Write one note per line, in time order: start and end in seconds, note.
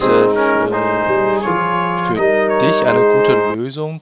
0.00 1.05 G#3
0.00 0.35 C4
0.00 0.70 D#4
0.00 0.32 G#4
0.35 0.70 C#4
0.35 0.70 A#4
0.70 1.44 D#4
0.70 2.12 G#4
0.70 1.41 C5
1.07 1.43 G3
1.41 2.17 F3
1.41 2.17 F4
1.41 2.12 C#5
2.15 2.88 G3
2.15 3.54 D#4
2.15 2.85 A#4
2.15 2.48 D#5
2.48 2.84 C#5
2.85 3.54 G#3
2.85 3.54 G#4
2.85 3.54 C5